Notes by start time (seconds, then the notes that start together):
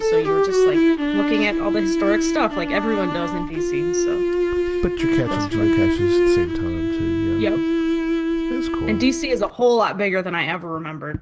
0.00 A4
0.24 G4
0.49 F#4
0.72 E4
0.97 D4
1.50 E4
2.50 D4
3.55 F4
4.99 E4
5.24 D4
5.51 E4
5.97 F4
6.47 E4